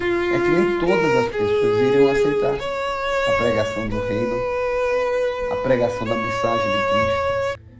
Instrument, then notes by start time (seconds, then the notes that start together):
violin
0.00 F4
0.86 A#4
1.32 G#4
2.59 C#5
3.90 B4
6.05 C#5